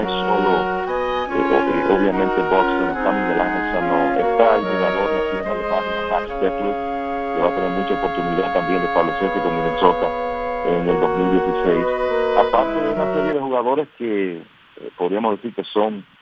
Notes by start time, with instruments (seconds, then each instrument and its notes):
0.00 bassoon F#3, clarinet F#4, oboe A#4, flute F#5
0.85 bassoon B3, oboe D#5, flute G#5
1.26 bassoon C#4, clarinet F4, oboe C#5
1.65 oboe B4
2.08 bassoon D#4, clarinet F#4, oboe A#4, flute F#5
2.52 bassoon C#4, clarinet F4
2.93 bassoon C4, clarinet D#4, oboe G#4
3.36 bassoon G#3
3.76 bassoon C#4, clarinet F4, flute F5
4.18 bassoon A#3, clarinet F#4, oboe C#5
4.37 clarinet G#4
4.60 bassoon F#3, clarinet A#4, flute D#5
5.00 bassoon D#3
5.42 bassoon G#3, clarinet G#4, oboe C5
6.27 bassoon C#3, oboe C#5, flute F5
9.18 bassoon B3
10.85 bassoon A#3, clarinet F#4, flute F#5
11.66 bassoon B3, oboe B4, flute D#5
12.08 bassoon A#3
12.52 bassoon G#3, clarinet E4, flute E5
12.94 bassoon F#3, clarinet F#4, oboe A#4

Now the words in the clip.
es solo, eh, eh, obviamente, Boston, está Miguel Ángel Sano, está el jugador nacido en Alemania, Max Kepler, que va a tener mucha oportunidad también de establecerse con Minnesota en el 2016. Aparte de una serie de jugadores que eh, podríamos decir que son